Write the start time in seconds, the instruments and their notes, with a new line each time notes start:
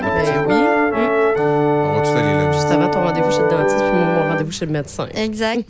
0.00 tuba C#4, trombone E4, horn A4, trumpet A5
0.25 trumpet G5
0.46 trombone D4, tuba D4, trumpet F5
0.90 tuba A3, trombone C#4, trumpet E5
1.35 tuba D3, trombone D4, trumpet F#5
2.68 tuba D4
2.91 tuba C#4
3.13 tuba B3, horn B4
3.35 tuba A3
3.57 tuba G3, trumpet G5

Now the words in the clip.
euh, La Ben oui. On va tout aller là midi. Juste avant ton rendez-vous chez le dentiste, puis moi, mon rendez-vous chez le médecin. Exact.